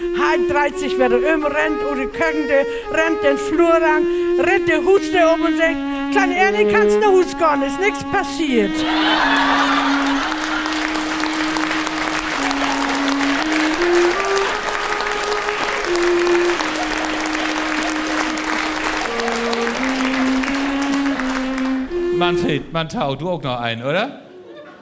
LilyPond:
\new Staff \with { instrumentName = "viola" } { \time 4/4 \tempo 4 = 85 f'4 fis'4 gis'4 ais'4 | gis'4 f'2 dis'4 | cis'4 gis4 cis'2 | dis'4 cis'4. dis'4.~ |
dis'4. cis'4. dis'8 f'8 | g'8 gis'2 f'4 dis'8~ | dis'2. ais4 | c'4 cis'4 c'4 f'4 | }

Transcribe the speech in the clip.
Halt 30 wird er um, rennt oder Köckende, rennt den Flur lang, der Huste um und sagt, kleine Ernie, kannst ne Hus gehen, ist nichts passiert. Manfred, Mantau, du auch noch einen, oder?